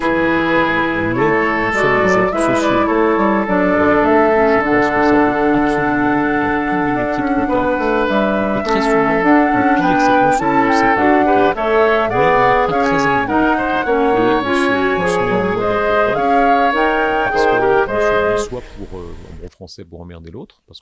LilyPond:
<<
  \new Staff \with { instrumentName = "flute" } { \time 4/4 \tempo 4 = 104 b'2 cis''4 d''4 | e''8 d''8 cis''4 d''4 e''4 | fis''1~ | fis''2 e''2 |
fis''4 g''4 a''8 g''8 fis''4 | e''4 fis''4 f''16 gis''8. fis''4~ | fis''4 gis''2 dis''4 | f''4 g''2 dis''4 | }
  \new Staff \with { instrumentName = "oboe" } { \time 4/4 gis'2 a'2 | b'4 a'2.~ | a'1~ | a'4 b'2 a'4~ |
a'4 b'4 a'4. b'8 | cis''4 d''4 cis''4 ais'8 c''8 | cis''2. c''4 | cis''2 c''8 ais'8 c''4 | }
  \new Staff \with { instrumentName = "clarinet" } { \time 4/4 e'2. fis'4 | e'2 d'4. cis'8 | d'1~ | d'2. cis'4 |
d'2 e'4 fis'8 g'8 | a'4 gis'2 dis'4 | cis'8 dis'8 f'8 fis'8 gis'2~ | gis'4 ais'4 gis'8 g'8 gis'4 | }
  \new Staff \with { instrumentName = "bassoon" } { \time 4/4 e2 a4 gis8 fis8 | gis4 a8 g8 fis8 d8 a4 | d1 | d'8 cis'8 b8 a8 g4 a4 |
d'8 cis'8 b4 cis'4 d'4 | a4 b4 cis'4 dis'4 | ais4 cis'4 f8 fis8 gis4 | cis'4 dis'4 dis4 gis4 | }
>>